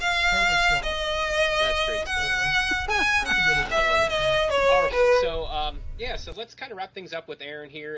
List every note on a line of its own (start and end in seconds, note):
0.00 0.82 F5
0.83 2.05 D#5
2.06 2.87 F#5
2.89 3.25 G#5
3.25 3.66 F#5
3.71 4.09 E5
4.09 4.50 D#5
4.50 4.90 C#5
4.92 5.33 B4